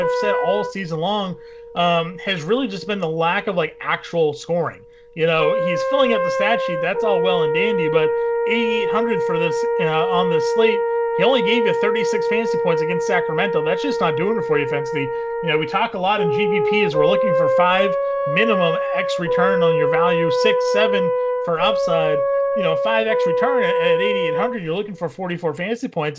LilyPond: \new Staff \with { instrumentName = "horn" } { \time 4/4 \tempo 4 = 78 b'4 ais'2.~ | ais'2. c''4~ | c''4 ais'2.~ | ais'1~ |
ais'1~ | ais'4 gis'4 c''4 cis''4~ | cis''4 b'2. | cis''2 b'2 | }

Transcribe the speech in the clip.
I've said all season long um, has really just been the lack of like actual scoring. You know, he's filling up the stat sheet. That's all well and dandy, but 8,800 for this uh, on the slate. He only gave you 36 fantasy points against Sacramento. That's just not doing it for you, Fensty. You know, we talk a lot in GPP as we're looking for five minimum X return on your value, six, seven for upside you know, 5x return at, at 8,800, you're looking for 44 fantasy points.